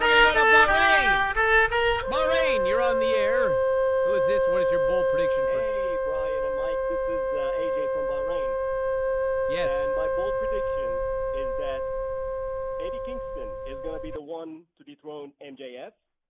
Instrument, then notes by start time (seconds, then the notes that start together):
oboe
0.00 A#4
0.34 A4
0.67 G4
1.35 A4
1.70 A#4
2.03 C5